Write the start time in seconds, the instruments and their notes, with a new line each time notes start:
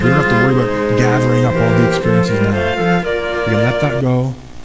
0.00 cello F3 F4, clarinet G#4, violin C5
0.24 cello G3
0.48 cello G#3 D#4
1.50 cello E3 G4, clarinet A#4
2.02 cello F3 F4, clarinet A4
2.26 cello G3, clarinet A#4
2.52 cello A3, clarinet C5, violin F5
2.76 cello F3, clarinet A4
3.02 cello A#3, clarinet A#4, violin D5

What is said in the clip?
We don't have to worry about gathering up all the experiences now. We can let that go